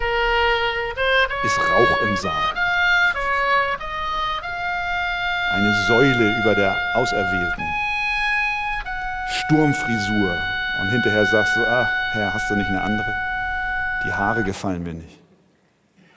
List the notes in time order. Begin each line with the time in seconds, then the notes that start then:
0.00 A#4
0.96 C5
1.29 C#5
2.22 D#5
2.54 F5
3.14 C#5
3.79 D#5
4.42 F5
7.58 G#5
8.84 F#5